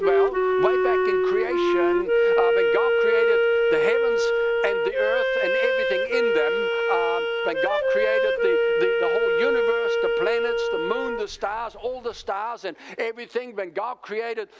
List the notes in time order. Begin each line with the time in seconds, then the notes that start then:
0.00 G4
0.31 F#4
1.47 F4
2.04 A#4
4.92 C5
6.09 A#4
7.53 C5
7.68 D5
7.81 C5
8.37 A#4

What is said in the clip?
Well, way back in creation, uh, when God created the heavens and the earth and everything in them, uh, when God created the, the, the whole universe, the planets, the moon, the stars, all the stars and everything, when God created